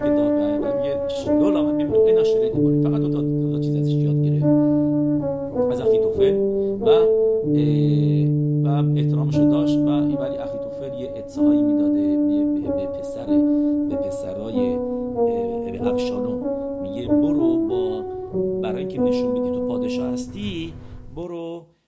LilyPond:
\new Staff \with { instrumentName = "tuba" } { \time 4/4 \tempo 4 = 95 d'4 cis'4 d'4 a4 | d2. d'4~ | d'16 cis'8 b8 a8 g4 a4 d16~ | d2~ d8. d'4~ d'16 |
cis'2 d'2 | cis'4 d'4 cis'4 b4 | ais4 b4 cis'4 d'8 e'8 | fis'4 fis4 b2 | }